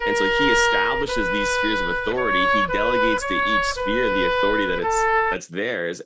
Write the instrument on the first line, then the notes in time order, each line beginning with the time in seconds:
oboe
0.00 A#4
1.07 B4
2.16 C#5
2.68 B4
3.20 C#5
3.75 B4
4.82 A4